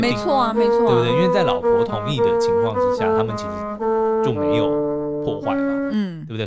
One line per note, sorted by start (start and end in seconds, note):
0.00 0.53 G#3
0.53 1.05 A#3
1.05 1.59 B3
1.61 1.86 A#3
1.86 2.13 G#3
2.16 2.70 A#3
2.72 2.97 B3
2.97 3.24 A3
3.27 3.78 G#3
3.78 4.32 A3
4.32 5.40 D3
5.41 5.94 C#4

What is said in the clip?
没错啊，没错啊，对不对？因为在老婆同意的情况之下，他们其实就没有破坏嘛。嗯，对不对？